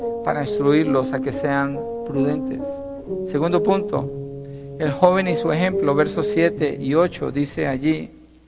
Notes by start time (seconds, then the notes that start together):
0.00 A#3
0.44 G#3
0.84 C4
1.32 C#4
1.74 A#3
2.14 C4
2.58 C#4
3.08 F#3
3.48 G#3
3.95 C#3
4.84 C#4
5.25 A#3
5.70 G3
6.13 G#3
6.56 C#3